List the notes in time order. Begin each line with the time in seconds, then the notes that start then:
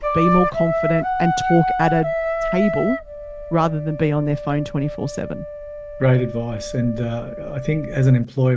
0.02 D5
0.53 E5
1.02 F#5
2.02 E5
3.00 D5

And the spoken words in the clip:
be more confident, and talk at a table rather than be on their phone 24 7. Great advice. And uh, I think as an employer